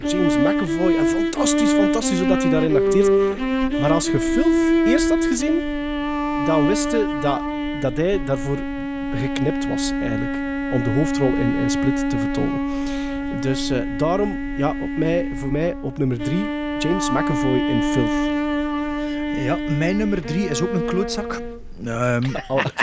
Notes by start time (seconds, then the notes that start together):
0.02 D4
0.66 E4
1.36 D4
2.00 C4
2.70 G3
3.37 C4
3.70 D4
4.04 E4
5.38 D4
8.10 C#4
16.18 D4
20.23 A#3